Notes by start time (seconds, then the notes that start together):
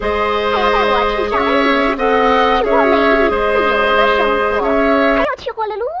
0.00 G#3 G#4 C5 D#5
1.30 C#4 C#5 E5
1.96 C4 A4 D#5 F#5
2.61 C#4 G#4 C#5 E5
3.29 G#3 C5 D#5
4.60 C#4 C#5 E5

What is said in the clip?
他要带我去夏威夷，去过美丽自由的生活，还要去霍勒鲁